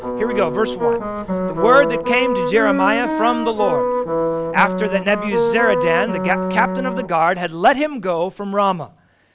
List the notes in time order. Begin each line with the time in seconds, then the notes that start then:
0.00 B2
0.79 A#3
0.98 G#3
1.27 F#3
1.54 E3
2.02 B3
2.52 C#4
3.03 D#4
3.57 B3
4.04 E3
4.54 F#3
5.05 G#3
5.30 A#3
5.55 B3
6.06 F#3